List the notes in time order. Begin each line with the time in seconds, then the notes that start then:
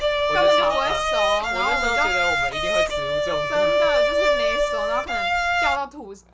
0.00 D5
0.70 D#5
1.42 F5
2.51 D#5
2.89 D5
5.07 F5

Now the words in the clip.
根本就不会熟哦，我那时候然后我们就觉得我们一定会食物中毒。真的就是没熟，然后可能掉到土